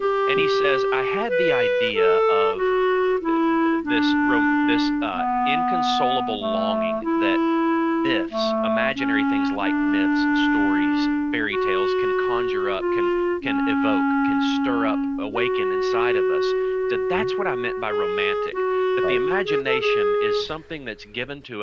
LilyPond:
\new Staff \with { instrumentName = "clarinet" } { \time 4/4 \tempo 4 = 94 g'2 b'4 a'4 | fis'4 e'4 d'2 | b2 a4 e'4~ | e'4 a4 cis'4 d'4~ |
d'2 fis'2 | f'4 cis'2. | fis'1 | gis'4 fis'4. gis'16 a'16 gis'4 | }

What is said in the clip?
and he says, I had the idea of this this uh, inconsolable longing that myths, imaginary things like myths and stories, fairy tales can conjure up, can can evoke, can stir up, awaken inside of us. So mm-hmm. that's what I meant by romantic. That right. the imagination is something that's given to